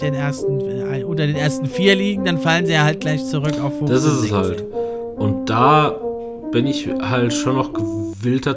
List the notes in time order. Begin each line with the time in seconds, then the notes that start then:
0.00 C4
0.40 G3
1.33 C4
1.71 B3
2.16 C4
2.57 G3
2.99 C4
3.43 D4
3.86 D#4
4.27 G#3
4.73 A#3
5.16 C4
5.58 A3
6.00 A#3
6.42 D#4
6.62 D4
6.87 C4
7.25 D4
7.73 E4